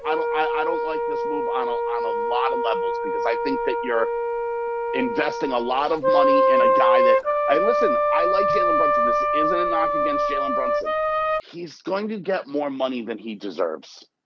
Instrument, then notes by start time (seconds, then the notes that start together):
saxophone
0.00 A#4
6.01 C5
7.23 D5
10.83 D#5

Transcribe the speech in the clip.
I don't. I, I don't like this move on a on a lot of levels because I think that you're investing a lot of money in a guy that. And listen, I like Jalen Brunson. This isn't a knock against Jalen Brunson. He's going to get more money than he deserves.